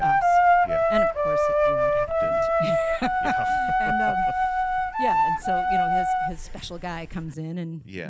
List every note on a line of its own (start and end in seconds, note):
0.00 0.21 G5
0.21 0.67 F5
0.67 1.13 E5
1.14 2.06 D5
2.07 2.99 E5
3.00 4.93 F#5
4.93 5.39 A5
5.42 6.34 F#5